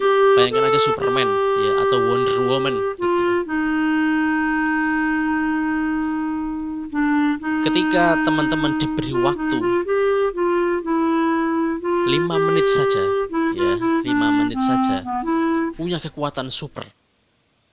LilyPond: \new Staff \with { instrumentName = "clarinet" } { \time 4/4 \tempo 4 = 122 g'4 a'4 g'2~ | g'2 f'4 dis'4~ | dis'1~ | dis'2 d'4 dis'4~ |
dis'2~ dis'8 f'8 dis'8 f'8 | g'4 f'4 e'2 | f'4 g'2 e'8 f'8 | e'8 d'4 c'4 b8 e'4 | }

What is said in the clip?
Bayangkan aja Superman ya atau Wonder Woman gitu ya. Ketika teman-teman diberi waktu 5 menit saja ya 5 menit saja punya kekuatan super.